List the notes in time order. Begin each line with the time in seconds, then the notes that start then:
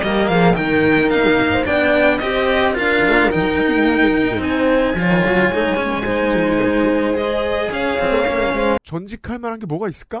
0.00 G3 A#3 G4 D#5
0.27 F3 G#4 F5
0.53 D#3 D#4 A#4 G5
1.09 A#3 F5
1.52 C5
1.65 B3 D4 D5 G5
2.18 C4 G4 C5 D#5
2.73 D4 F4 A#4 F5
3.31 D#4 G5
4.37 C4 C5 G#5
4.94 F3 F4 C#5
5.25 F#3
5.48 G#3 D#4
5.75 C#4
6.04 D#4 C5
7.14 G#4 D#5
7.71 C#4 C#5 F5
7.98 C4
8.27 A#3 C#4
8.53 G#3 C5